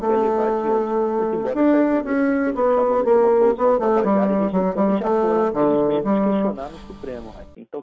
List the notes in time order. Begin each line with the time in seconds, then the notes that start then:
0.00 A3
1.54 D4
2.04 C#4
2.54 B3
3.04 A#3
3.57 B3
3.79 A3
4.03 G3
4.51 F#3
4.75 G3
5.02 A3
5.53 D3
6.04 G3